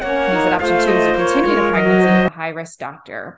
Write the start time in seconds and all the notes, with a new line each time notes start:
0.00 A#3 C#4 C#5 F#5
0.32 D#4
0.59 A3 F4 C5 F5
0.87 D#5
1.14 A#3 C#5
1.45 G#3 A#4
1.73 F#3 F#4 D#5
2.00 C5